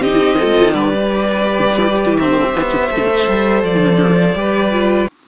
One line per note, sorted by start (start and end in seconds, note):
0.00 0.72 C4
0.00 0.38 D#4
0.00 0.37 G4
0.00 0.72 D#5
0.38 0.75 F4
0.38 0.73 A4
0.72 2.17 G3
0.72 2.18 B4
0.72 2.17 D5
0.78 2.92 G4
2.18 2.54 C4
2.18 4.37 C5
2.18 3.63 E5
2.54 2.90 B3
2.91 3.27 A3
2.91 4.35 A4
3.28 3.63 G3
3.63 4.34 F3
3.63 5.08 D5
4.34 5.07 G3
4.34 4.71 G4
4.34 5.08 B4
4.71 5.07 F4